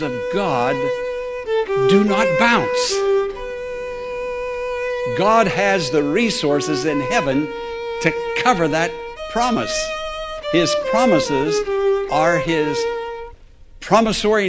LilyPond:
\new Staff \with { instrumentName = "violin" } { \time 4/4 \tempo 4 = 144 b'2.~ b'8 a'8 | g'4 c''4 b'4 g'4 | b'1~ | b'2.~ b'8 fis'8~ |
fis'8 b'4 ais'2~ ais'8~ | ais'2 dis''2~ | dis''4 d''4 c''4 ais'8 gis'8 | g'4 c''4 ais'2 | }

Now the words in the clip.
of God do not bounce. God has the resources in heaven to cover that promise. His promises are His promissory